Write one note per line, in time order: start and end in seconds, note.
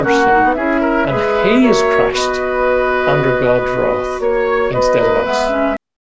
0.00 0.42 A#3
0.00 0.26 C#4
0.00 0.55 F#4
0.00 0.53 F#5
0.31 0.56 D#4
0.43 0.56 B3
0.53 1.08 C#4
0.53 1.08 E4
0.53 0.80 G#4
0.53 2.10 E5
0.80 1.07 A#4
1.08 1.61 G#3
1.08 1.61 G#4
1.08 1.60 B4
1.61 2.12 A#3
1.61 5.25 F#4
1.61 2.14 C#5
2.12 4.19 B3
2.12 4.22 B4
2.12 4.20 D#5
4.19 4.71 A#3
4.19 4.72 C#5
4.19 4.73 C#5
4.72 4.98 B3
4.72 5.77 B4
4.72 5.24 D#5
4.98 5.24 A#3
5.25 5.77 G#3
5.25 5.49 B3
5.25 5.77 E5
5.49 5.75 C#4